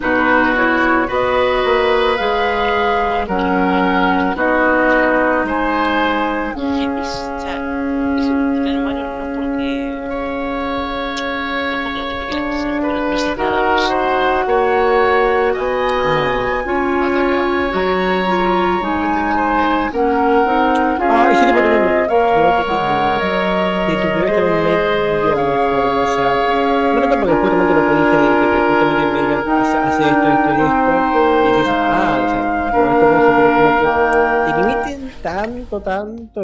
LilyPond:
<<
  \new Staff \with { instrumentName = "flute" } { \time 4/4 \tempo 4 = 55 b'8 cis''8 dis''4 f''4 fis''4 | dis''4 gis''4 f''2~ | f''1~ | f''16 fis''2 gis''4.~ gis''16~ |
gis''16 ais''4 gis''4 fis''4 f''8 dis''16~ | dis''16 f''8 fis''8 dis''2 f''8.~ | f''4 gis''2 g''4~ | g''4 f''2 g''4 | }
  \new Staff \with { instrumentName = "oboe" } { \time 4/4 fis'4 b'2 ais'4 | fis'4 c''4 gis'2~ | gis'4~ gis'16 cis''2~ cis''8 b'16~ | b'16 ais'8 c''8 cis''4 dis''4 cis''8.~ |
cis''4.~ cis''16 c''8 ais'4 gis'8.~ | gis'16 cis''2 c''4 cis''8.~ | cis''4 ais'2. | c''2 ais'2 | }
  \new Staff \with { instrumentName = "clarinet" } { \time 4/4 dis'8 e'8 fis'4 gis'4 cis'4 | dis'2 cis'2~ | cis'4~ cis'16 gis'2~ gis'8.~ | gis'16 fis'2. f'8.~ |
f'16 fis'8 f'8 dis'4 cis'8 dis'8 f'8.~ | f'16 ais'2 gis'4.~ gis'16~ | gis'4 f'2 dis'4~ | dis'2 d'4 ais4 | }
  \new Staff \with { instrumentName = "bassoon" } { \time 4/4 b,4 b8 ais8 gis4 fis4 | b4 gis4 cis'2~ | cis'2.~ cis'16 d'8.~ | d'16 dis'4 ais4 b4 cis'8.~ |
cis'16 fis4 gis4 ais8 c'8 cis'8 c'16~ | c'16 ais8 gis8 fis4 gis4 cis8.~ | cis16 cis'8. d'2 dis'8 d'8 | c'8 ais8 gis4 ais4 dis4 | }
>>